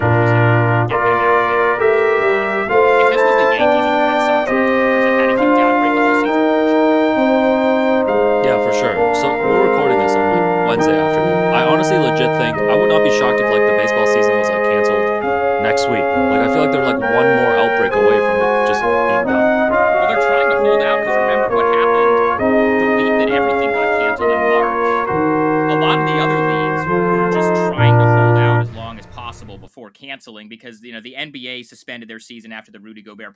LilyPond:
<<
  \new Staff \with { instrumentName = "trumpet" } { \time 4/4 \tempo 4 = 67 ais'4 d''4 e''4 f''8 a''8 | g''4 dis''4 f''4 g''4~ | g''4 f''2. | g''2 dis''2~ |
dis''4 f''2 g''4 | gis''4. fis''8 f''4 dis''4 | cis''4 dis''4 f''4 dis''8 cis''8 | c''2. ais'4 | }
  \new Staff \with { instrumentName = "horn" } { \time 4/4 f'4 ais'2 c''4 | d''4 c''4. ais'4. | c''2 ais'2~ | ais'2 c''2~ |
c''4 cis''2. | c''4 cis''8 dis''4 cis''4 c''8 | ais'4 gis'2 ais'4~ | ais'2 a'4 f'4 | }
  \new Staff \with { instrumentName = "trombone" } { \time 4/4 d'4 f'4 g'4 f'8 e'8 | d'4 g'4 f'4 dis'4~ | dis'2 d'8 c'8 d'4 | dis'2. gis'4~ |
gis'2. ais'4 | gis'8 fis'8 f'8 dis'8 f'16 fis'16 gis'4 fis'8 | f'4 dis'4 cis'8 dis'8 f'4 | fis'2 f'8 dis'8 d'4 | }
  \new Staff \with { instrumentName = "tuba" } { \time 4/4 ais,4 ais4 a8 g8 a4 | b4 c'4 d'4 dis'4 | c'4 gis4 ais8 gis8 g8 f8 | dis8 f8 dis4 gis2~ |
gis4 cis'4 c'4 ais4 | gis4 ais8 c'8 cis'4 gis4 | ais4 c'4 cis'4 ais4 | dis2 f4 ais,4 | }
>>